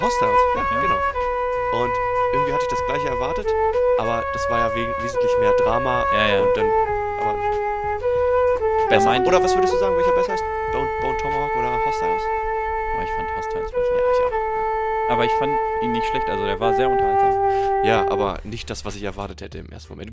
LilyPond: \new Staff \with { instrumentName = "flute" } { \time 4/4 \tempo 4 = 105 b'4 cis''4 b'2~ | b'2 a'8 b'8 cis''4~ | cis''4 b'4 cis''4 b'8 a'8 | gis'2 b'4 a'8 g'8 |
fis'4 b'4 a'2~ | a'1 | b'4 a'2.~ | a'4 g'2. | }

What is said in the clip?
Hostiles. Ja, Ja. genau. Und irgendwie hatte ich das gleiche erwartet, aber das war ja we wesentlich mehr Drama Ja, ja. und dann, aber besser. oder was würdest du sagen, welcher besser ist? Bone, Bone Tomahawk oder Hostiles? Oh, ich fand Hostiles besser. Ja, ich auch. Ja. Aber ich fand ihn nicht schlecht, also der war sehr unterhaltsam. ja, aber nicht das, was ich erwartet hätte im ersten Moment.